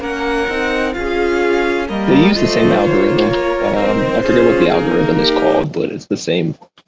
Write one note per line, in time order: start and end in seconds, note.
0.00 0.47 A#3
0.00 0.48 C#4
0.00 0.94 A#4
0.00 0.93 F#5
0.47 0.94 C4
0.47 0.93 D#4
0.93 1.89 C#4
0.93 1.87 F4
0.93 1.87 G#4
0.93 1.87 F5
1.87 2.36 G3
1.87 2.34 A#3
1.87 2.34 A#4
1.87 2.82 D#5
2.34 2.80 A3
2.34 3.75 F4
2.34 3.29 C5
2.80 3.74 A#3
2.80 3.76 C#5
3.29 4.22 A#4
3.75 4.22 C4
3.75 4.22 D#4
3.75 4.70 C5
4.22 4.70 C#4
4.22 4.71 F4
4.22 5.16 G#4
4.71 5.64 A#3
4.71 5.64 D#4
4.71 5.64 A#4
5.17 5.64 G4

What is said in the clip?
They use the same algorithm. Um, I forget what the algorithm is called, but it's the same